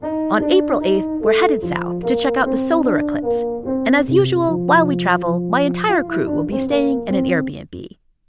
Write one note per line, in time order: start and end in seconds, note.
0.02 0.40 D#4
0.40 0.80 D4
0.80 1.21 D#4
1.21 1.61 A3
1.62 2.03 F3
2.03 2.43 A#3
2.44 2.84 C4
2.84 3.22 D4
3.22 3.63 A#3
3.65 4.06 C4
4.07 4.47 C3
4.47 5.89 F3
5.89 6.08 F4
6.08 6.26 E4
6.26 6.47 D4
6.51 6.70 C4
6.70 7.09 A#3
7.09 7.50 C4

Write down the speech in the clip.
On April 8th, we're headed south to check out the solar eclipse. And as usual, while we travel, my entire crew will be staying in an Airbnb.